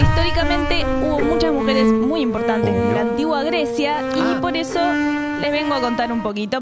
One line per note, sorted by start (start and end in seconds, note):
0.00 0.39 D#4
0.39 0.79 D4
0.79 1.18 C4
1.20 1.58 A#3
1.58 2.35 A3
2.35 3.92 A#3
3.92 4.71 C4
4.73 5.52 D4
5.52 6.29 D#4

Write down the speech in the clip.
históricamente hubo muchas mujeres muy importantes Obvio. desde la antigua Grecia y Ah. por eso les vengo a contar un poquito